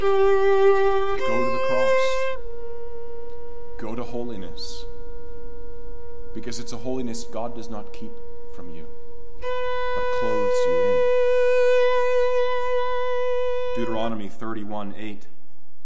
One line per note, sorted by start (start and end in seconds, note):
0.00 1.18 G4
1.19 2.35 C5
2.35 9.41 A#4
9.42 14.10 B4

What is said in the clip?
Go to the cross. Go to holiness. Because it's a holiness God does not keep from you but clothes you in. Deuteronomy 31 8